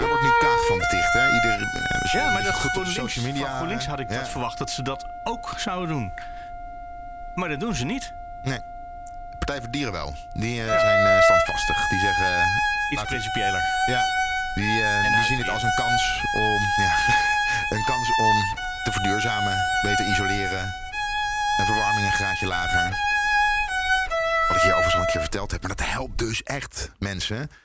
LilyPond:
\new Staff \with { instrumentName = "violin" } { \time 4/4 \tempo 4 = 76 ais'4 f''4 fis''2 | f''1~ | f''1~ | f''4. e''4 gis''4.~ |
gis''8 fis''2 gis''4 fis''8~ | fis''8 gis''2 a''4 fis''8~ | fis''2~ fis''8 gis''4.~ | gis''8 fis''8 gis''4 fis''8 e''4. | }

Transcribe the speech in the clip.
Daar wordt nu Kaag van beticht. Hè? Ieder, ja, maar dat goed GroenLinks, social media. van GroenLinks had ik ja. dat verwacht dat ze dat ook zouden doen. Maar dat doen ze niet. Nee. De Partij voor de Dieren wel. Die eh, Ja. zijn eh, standvastig. Die zeggen. eh, Iets principiëler. Ja. Die, eh, die zien het als een kans om. Ja, een kans om te verduurzamen. Beter isoleren. En verwarming een graadje lager. Wat ik hier overigens al een keer verteld heb. Maar dat helpt dus echt mensen.